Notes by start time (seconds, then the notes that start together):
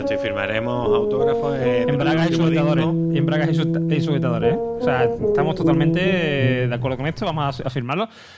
0.00 C#4
0.83 G#3
1.18 A#3
1.60 B3
1.99 E3
4.41 A#3
4.80 B3
4.97 A#3
5.21 G#3
5.36 F#3
5.60 E3
6.03 F#3
6.39 B2